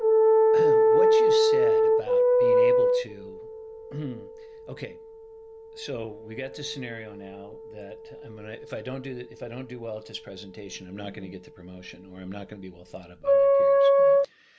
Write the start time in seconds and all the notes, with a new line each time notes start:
0.00 A4
2.06 B4
3.06 A4
13.23 C#5